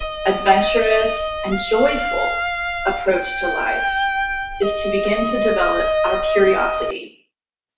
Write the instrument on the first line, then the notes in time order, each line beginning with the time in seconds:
violin
0.00 D#5
1.51 F5
3.10 G5
4.62 D#5